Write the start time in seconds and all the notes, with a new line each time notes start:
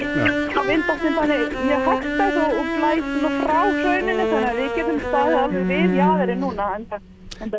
0.00 D4
0.50 G4
0.76 F4
0.98 E4
1.25 D4
1.53 C4
2.02 D4
2.50 E4
2.99 C#4
3.50 D4
4.00 A3
4.47 A#3
5.02 B3
5.49 F#3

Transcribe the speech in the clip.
á vindáttin þannig mjög högstæð og, og blæs svona frá hrauninu þannig að við getum staðið alveg við jáðari núna en það